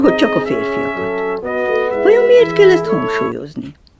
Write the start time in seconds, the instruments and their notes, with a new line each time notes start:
0.00 tuba C4, trombone D#4, horn G#4, trumpet D#5
0.45 tuba C#4, trombone C#4, trumpet E5
0.94 tuba F#3, horn A4
1.41 trombone B3, tuba B3, horn F#4, trumpet D#5
1.67 tuba A3
1.90 tuba G#3, horn E4, trumpet E5
2.12 horn F#4
2.37 tuba E3, trombone E4, horn G#4
2.82 tuba A3, horn A4, trumpet C#5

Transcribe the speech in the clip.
hogy csak a férfiakat. Vajon miért kell ezt hangsúlyozni?